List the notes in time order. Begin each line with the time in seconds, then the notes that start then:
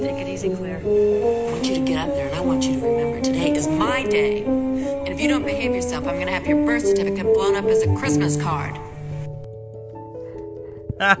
0.00 C#4
0.41 F#3
0.84 G#3
1.21 A#3
1.60 C4
2.04 C#4
2.42 C4
2.81 A#3
3.20 C4
3.41 D4
3.62 D#4
3.84 C#4
4.02 G#3
4.45 C4
4.81 C#4
5.20 D4
5.42 C#4
5.61 B3
6.01 C#4
6.45 D4
6.82 G3
7.23 A3
7.41 G3
7.63 A3
7.83 G2
8.05 D3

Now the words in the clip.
Take it easy, Claire. I want you to get up there, and I want you to remember today is my day. And if you don't behave yourself, I'm going to have your birth certificate blown up as a Christmas card.